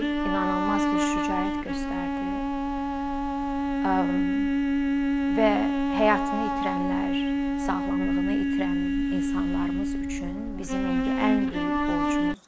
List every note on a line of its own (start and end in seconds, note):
0.00 1.64 D4
1.66 10.67 C#4
10.67 11.49 C4
11.54 12.34 D4